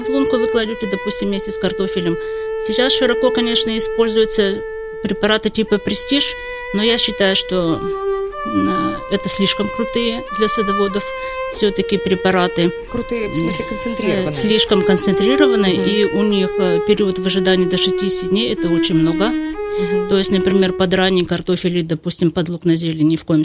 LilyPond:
\new Staff \with { instrumentName = "viola" } { \time 4/4 \tempo 4 = 92 a'4 b'4 a'2~ | a'1~ | a'8. b'2. g'16~ | g'8. d''4 c''2 d''16~ |
d''8. c''4 ais'2 c''16~ | c''2 ais'8 gis'8 g'4 | ais'4 gis'4 fis'2~ | fis'8 e'8 dis'4 gis'4 fis'4 | }